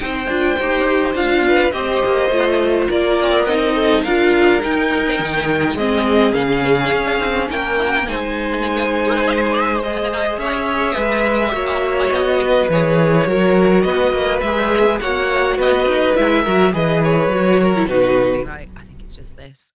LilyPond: <<
  \new Staff \with { instrumentName = "violin" } { \time 4/4 \tempo 4 = 104 g''2 f''4 dis''4~ | dis''4 d''4 dis''4 f''4 | g''2 dis''4 f''4~ | f''4 g''4 gis''2~ |
gis''4 dis''4 e''2~ | e''4 dis''4 cis''2 | dis''4 e''4 fis''4 dis''4 | e''4 dis''8 cis''4. b'4 | }
  \new Staff \with { instrumentName = "violin" } { \time 4/4 c''2~ c''8 b'8 c''4~ | c''4 ais'4. a'8 ais'4~ | ais'2 gis'2~ | gis'4 ais'4 c''2~ |
c''2 cis''4 b'4 | cis''4. b'4. ais'4 | b'2 cis''4 b'4~ | b'8 ais'8 b'4. ais'8 fis'4 | }
  \new Staff \with { instrumentName = "viola" } { \time 4/4 dis'8 f'8 g'4 f'4 g'4 | f'2 dis'4 f'4 | dis'2 c'4 cis'4~ | cis'2 dis'2~ |
dis'4 gis'2. | fis'2 gis'4 fis'4~ | fis'4 gis'4 fis'2 | e'8 fis'8 gis'4 fis'8. e'16 dis'4 | }
  \new Staff \with { instrumentName = "cello" } { \time 4/4 c'8 d'8 dis'4 d'4 c'8 ais8 | a4 ais4 c'4 d'4 | dis'4 dis4 gis4 cis4 | cis'8 c'8 ais4 gis2~ |
gis2 cis'4 gis4 | ais4 b4 e4 fis4 | b8 ais8 gis4 ais4 b8 dis'8 | gis8 fis8 e4 fis4 b,4 | }
>>